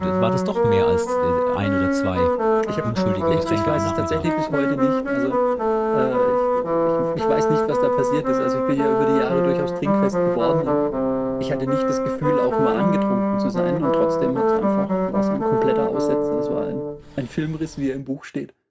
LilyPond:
\new Staff \with { instrumentName = "bassoon" } { \time 4/4 \tempo 4 = 113 fis4 ais4 b4 cis'4 | b8 a8 gis8 fis8 e8 e'4. | dis'8 cis'8 c'8 cis'8 b8 a4 b8~ | b8 e4 a4 b4 c'8~ |
c'8 a4 f4 g8 f8 e8 | d8 c4. c'4 b8 a8 | g4. f8 e4 a8 g8 | fis8 g8 a4 d2 | }